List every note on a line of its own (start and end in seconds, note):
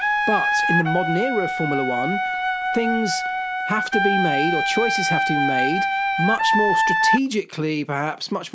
0.00 0.82 G#5
0.84 3.91 F#5
3.91 6.38 G5
6.38 7.18 A5